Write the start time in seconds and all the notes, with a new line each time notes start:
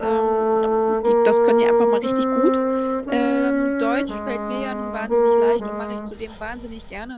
0.00 A3
1.02 A#3
2.01 C4
3.05 C#4
4.08 G#3
5.08 A#3
5.58 G#3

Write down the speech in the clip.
Ähm, die, das können die einfach mal richtig gut. Ähm, Deutsch fällt mir ja nun wahnsinnig leicht und mache ich zudem wahnsinnig gerne.